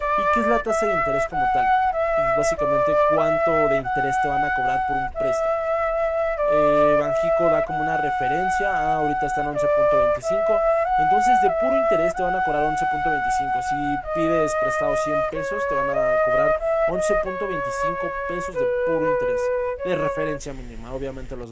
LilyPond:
\new Staff \with { instrumentName = "flute" } { \time 4/4 \tempo 4 = 94 d''4 e''4 fis''4 e''4 | d''4 e''4 fis''2 | e''2 d''4 e''4 | fis''2. d''4 |
e''4 fis''4 e''4 fis''4~ | fis''2 dis''2 | cis''4 dis''4 e''8 dis''8 cis''4~ | cis''4 b'2 cis''4 | }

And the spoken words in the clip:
¿Y qué es la tasa de interés como tal? Pues básicamente cuánto de interés te van a cobrar por un préstamo. Eh, Banjico da como una referencia. Ah, ahorita están 11.25. Entonces, de puro interés te van a cobrar 11.25. Si pides prestado 100 pesos, te van a cobrar 11.25 pesos de puro interés. De referencia mínima. Obviamente, los